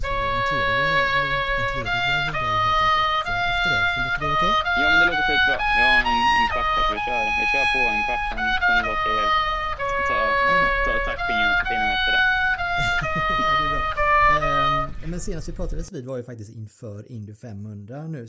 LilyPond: \new Staff \with { instrumentName = "oboe" } { \time 4/4 \tempo 4 = 129 cis''1 | f''4 dis''2 f''4~ | f''4 dis''4 f''4 fis''4 | gis''4 ais''4 dis''4 gis''4~ |
gis''2 fis''8 f''8 dis''4~ | dis''4 cis''2. | f''4 fis''2 f''4 | dis''2 d''4 dis''4 | }